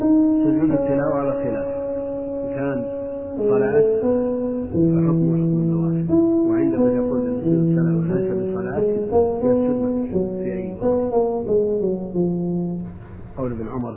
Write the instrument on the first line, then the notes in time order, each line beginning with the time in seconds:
tuba
0.00 D#4
0.69 C#4
3.37 G#3
3.71 A3
4.01 B3
4.73 E3
6.08 E4
6.76 B3
7.42 E3
8.07 F#3
8.74 G#3
9.11 A#3
9.41 B3
10.12 F#3
10.81 B3
11.11 A#3
11.46 G#3
11.80 F#3
12.13 F3